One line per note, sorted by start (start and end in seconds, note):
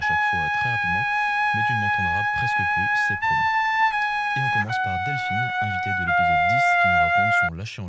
0.00 3.21 G#5
3.21 3.92 A5
3.92 4.63 G#5
4.68 6.07 F#5
6.07 7.49 F5